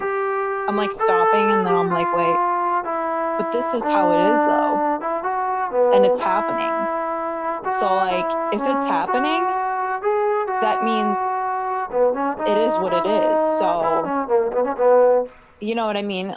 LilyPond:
\new Staff \with { instrumentName = "trombone" } { \time 4/4 \tempo 4 = 126 g'2 a'4. g'8 | f'2 e'2 | d'2~ d'8 e'8 fis'4 | b4 e'2. |
fis'4 e'4 cis'4 fis'4~ | fis'4 gis'4 fis'2~ | fis'4 b8 cis'8 dis'4 e'8 dis'8~ | dis'4 e'8 cis'8 ais8 b16 cis'16 b4 | }